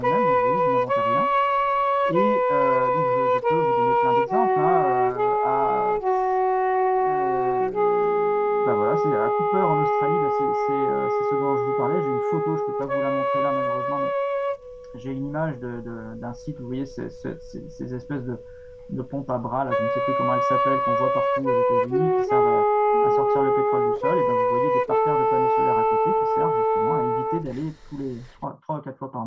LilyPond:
\new Staff \with { instrumentName = "saxophone" } { \time 4/4 \tempo 4 = 70 b'4 cis''4. b'4. | ais'4 fis'4 gis'4 fis'4~ | fis'4 gis'2.~ | gis'2. cis''4~ |
cis''4 b'2.~ | b'2. cis''4~ | cis''4 b'8 fis'8 gis'2 | b'4 a'2. | }